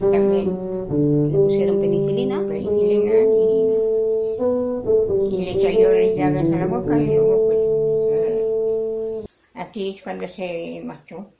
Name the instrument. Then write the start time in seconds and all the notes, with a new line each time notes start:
tuba
0.00 G3
0.44 F#3
0.89 D3
1.32 G3
2.65 G#3
3.08 A3
4.39 B3
4.85 A3
5.08 G3
5.30 F#3
5.53 G3
5.72 A3
6.16 D3
6.39 E3
6.62 F#3
6.85 D3
7.05 A3